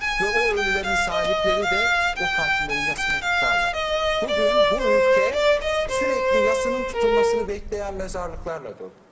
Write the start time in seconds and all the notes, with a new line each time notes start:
0.00 G#5
0.56 G5
0.83 F5
1.10 D#5
1.62 F5
2.15 G5
2.68 G#5
2.97 G5
3.21 F5
3.73 D#5
4.28 D5
4.78 C5
5.33 D5
5.61 D#5
5.88 C5
6.93 A#4